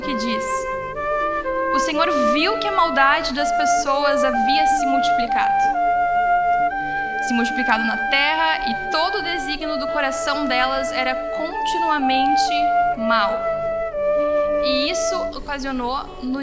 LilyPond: \new Staff \with { instrumentName = "flute" } { \time 4/4 \tempo 4 = 125 c''2 d''4 c''4 | d''4 e''2 f''4 | d''4 g''4 f''4 g''4 | f''2 g''2~ |
g''1 | e''1 | a''4 g''4 f''4 e''4~ | e''4 d''2 e''4 | }